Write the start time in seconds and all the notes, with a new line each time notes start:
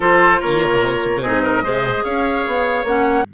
0.00 F3 F4 A4 C5
0.39 A#3 A#4 C#5
1.22 C4 D#4 G#4 D#5
1.43 A#4
1.61 G#3 G#4 C5
2.04 C#4 C#5 F5
2.46 B3
2.84 A#3 C#4 F#5